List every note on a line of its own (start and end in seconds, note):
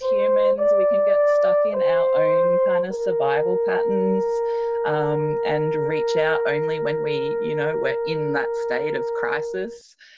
0.00 0.58 C5
0.58 1.73 D5
1.73 2.88 C5
2.90 9.81 A#4